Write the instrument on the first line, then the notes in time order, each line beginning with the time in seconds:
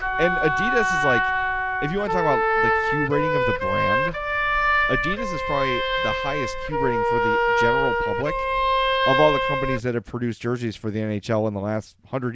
oboe
0.00 F#4
2.06 A4
3.10 B4
3.59 C5
4.12 D5
5.16 C5
6.71 A#4
8.24 C5